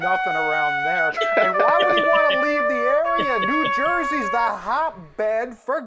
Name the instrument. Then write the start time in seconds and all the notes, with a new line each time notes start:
trumpet
0.00 F#5
1.15 E5
1.53 D5
3.04 C#5